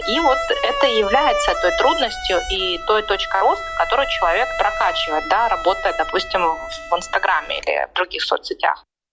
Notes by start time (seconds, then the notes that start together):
0.00 E5
0.50 C#5
1.02 D5
1.54 E5
2.06 F#5
2.58 E5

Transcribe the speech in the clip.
И вот это является той трудностью и той точкой роста, которую человек прокачивает, да, работая, допустим, в Инстаграме или в других соцсетях.